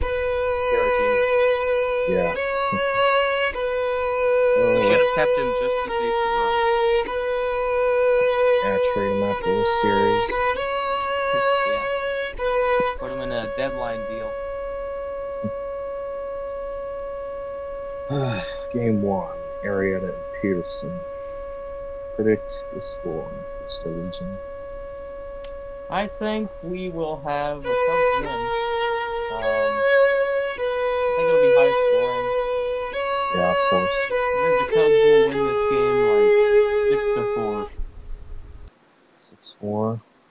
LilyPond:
\new Staff \with { instrumentName = "violin" } { \time 4/4 \tempo 4 = 51 b'2 cis''4 b'4~ | b'4 ais'4 b'2 | ais'8. b'16 cis''4. b'8 cis''4~ | cis''1~ |
cis''1~ | cis''2.~ cis''8 b'8 | ais'4 cis''4 b'2 | cis''4 b'8 a'8 gis'2 | }